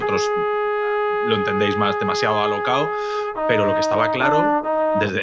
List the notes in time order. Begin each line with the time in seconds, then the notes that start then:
0.00 G#4
3.35 D#4
4.21 D4
4.63 D#4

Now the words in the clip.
otros ah, lo entendéis más demasiado alocado, pero lo que estaba claro, desde